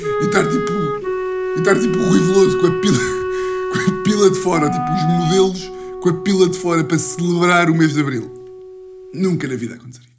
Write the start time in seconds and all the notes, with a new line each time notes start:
0.00 G#4
1.00 F#4
4.50 B3
5.50 F#4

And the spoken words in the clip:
e estar tipo. E estar tipo ruivoso com a pila, com a pila de fora, tipo os modelos com a pila de fora para celebrar o mês de Abril. Nunca na vida aconteceria.